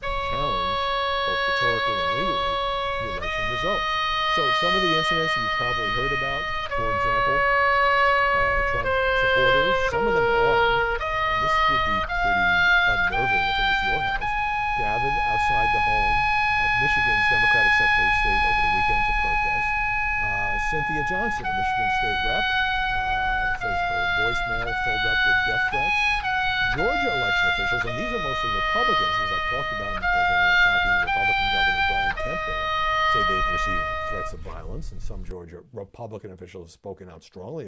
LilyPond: \new Staff \with { instrumentName = "oboe" } { \time 4/4 \tempo 4 = 56 cis''2. dis''4~ | dis''2~ dis''16 cis''4.~ cis''16~ | cis''16 c''4 ais'4 dis''4 f''8.~ | f''16 g''4 gis''2~ gis''8.~ |
gis''1 | fis''2 f''4 fis''4 | gis''8 fis''8 f''4 dis''2 | f''4 g''4 dis''2 | }